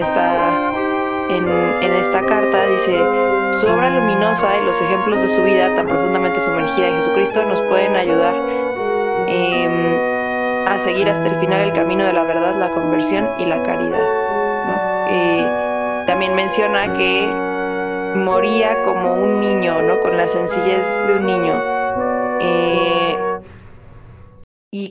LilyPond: <<
  \new Staff \with { instrumentName = "trumpet" } { \time 4/4 \tempo 4 = 82 g''2 f''4 dis''4 | f''4 gis''4 cis''4 dis''4 | f''4 g''4 gis''4 fis''4~ | fis''4 dis''2 gis''4~ |
gis''2. a''4~ | a''4 gis''2 fis''4~ | fis''4 cis''4 dis''2 | f''4 fis''4 d''4 cis''4 | }
  \new Staff \with { instrumentName = "horn" } { \time 4/4 c''2 d''4 c''4~ | c''2 ais'4 gis'4~ | gis'4 ais'4 b'4 cis''8 b'8 | ais'4 b'2.~ |
b'2 cis''2 | d''2 cis''8 b'8 ais'4~ | ais'4 cis''4 b'2~ | b'4 cis''4. b'4 ais'8 | }
  \new Staff \with { instrumentName = "trombone" } { \time 4/4 dis'8 f'8 g'4 gis'8 g'4. | c'4 f'2 dis'4 | cis'2 e'8 dis'8 cis'4 | fis'2. e'4~ |
e'2. fis'4~ | fis'2 f'4 cis'4~ | cis'4 fis'2. | gis'4 fis'2. | }
  \new Staff \with { instrumentName = "tuba" } { \time 4/4 c'8 d'8 dis'4 b4 c'8 ais8 | gis8 g8 f4 ais4 c'4 | cis'4 ais4 gis4 ais4 | gis8 fis8 b2 e4 |
e'4. dis'8 cis'8 b8 a8 gis8 | fis4 b4 cis'4 fis4~ | fis4 ais4 b4 a4 | gis4 ais4 b4 fis4 | }
>>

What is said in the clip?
esta, en, en esta carta, dice, su obra luminosa y los ejemplos de su vida tan profundamente sumergida en Jesucristo nos pueden ayudar em, a seguir hasta el final el camino de la verdad, la conversión y la caridad. ¿no? Eh, también menciona que moría como un niño, ¿no? Con la sencillez de un niño. Eh, y